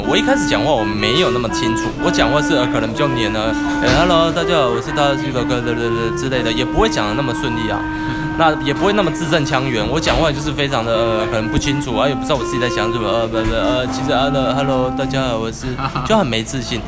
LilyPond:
\new Staff \with { instrumentName = "clarinet" } { \time 4/4 \tempo 4 = 124 d'4. e'8 fis'4 e'4 | d'2 e'4 d'4~ | d'4 g'4 dis'4 d'8 dis'8 | f'4 dis'2.~ |
dis'1~ | dis'2~ dis'8 f'4 dis'8 | d'8 c'4 f'2 e'8 | d'8 c'2.~ c'8 | }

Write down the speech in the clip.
我一开始讲话我没有那么清楚，我讲话是可能比较黏的。哎，Hello，大家好，我是大家基哥哥的的之类的，也不会讲的那么顺利啊。那也不会那么字正腔圆。我讲话就是非常的呃，可能不清楚，啊，也不知道我自己在想什么。呃，不不呃，其实啊的 Hello，大家好，我是 就很没自信。